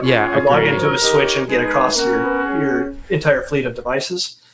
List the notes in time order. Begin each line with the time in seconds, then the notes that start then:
0.00 C#3 F4 G#4 C#5
0.48 F#3 F#4 A#4
0.74 F3
1.00 D#3 G4 D#5
1.22 C#5
1.47 G#3 D#4 G#4 B4
1.93 A#3 C#4 F#4 A#4
2.21 B3
2.43 C#4 G#4